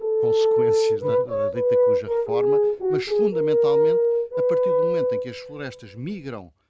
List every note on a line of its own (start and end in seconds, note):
0.00 1.01 A4
1.01 1.26 B4
1.28 1.53 C#5
1.53 2.04 B4
2.06 2.26 A#4
2.26 2.76 G#4
2.80 3.05 F#4
3.07 3.32 G#4
3.32 4.31 A#4
4.31 5.33 B4